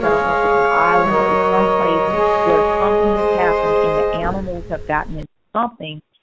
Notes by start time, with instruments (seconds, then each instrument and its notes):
0.00 double bass G#3, saxophone G#4, viola C#5, clarinet F5
1.06 double bass F#3, saxophone A#4, clarinet D#5
2.12 double bass G#3, saxophone G#4
3.16 viola C5